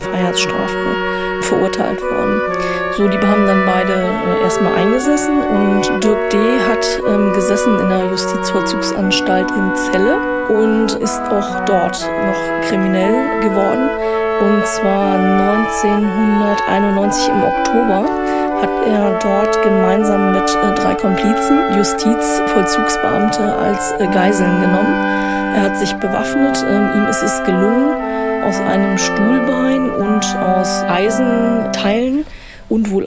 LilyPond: <<
  \new Staff \with { instrumentName = "flute" } { \time 4/4 \tempo 4 = 60 cis''2 d''4 e''4~ | e''4 fis''4 e''4 d''4 | cis''4 b'2. | e''2. fis''8 gis''8 |
a''4 g''4 fis''4 e''4 | fis''4 g''4 fis''2 | g''2 e''2~ | e''4 d''2 e''4 | }
  \new Staff \with { instrumentName = "oboe" } { \time 4/4 ais'2 b'8 cis''8 d''4 | cis''4. b'8 cis''4 b'4 | ais'4 fis'2 e'8 fis'8 | gis'4 a'8 b'8 cis''4 d''4 |
cis''4 b'4 a'8 b'8 cis''4 | d''4 e''4 d''4. c''8 | b'2 g'2 | a'2 g'2 | }
  \new Staff \with { instrumentName = "clarinet" } { \time 4/4 fis'2. b'4 | a'8 g'8 fis'2.~ | fis'8 e'8 d'4. cis'8 b4 | e'2 a'2~ |
a'4 d'8 e'8 fis'8 g'8 a'4~ | a'1 | d'2 c'2~ | c'2 b4 g4 | }
  \new Staff \with { instrumentName = "bassoon" } { \time 4/4 fis2 b8 f8 g4 | a4 d'4 ais4 b4 | fis4 b,4 b8 a8 gis8 fis8 | e4 a2 d'8 e'8 |
fis'4 b8 cis'8 d'4 a4 | d'4 cis'4 d'4 d4 | g2 c4 c'8 b8 | a8 g8 f4 g4 c4 | }
>>